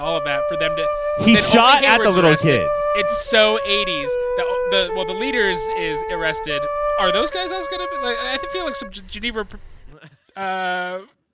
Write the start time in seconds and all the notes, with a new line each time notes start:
0.00 D5
1.60 C#5
2.41 D5
3.25 C#5
4.03 B4
4.86 A4
6.48 D5
7.30 C#5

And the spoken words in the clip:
all of that, for them to He shot at the little arrested. kids. It's so 80s. The the well the leader is, is arrested. Are those guys else gonna be like I feel like some G- Geneva uh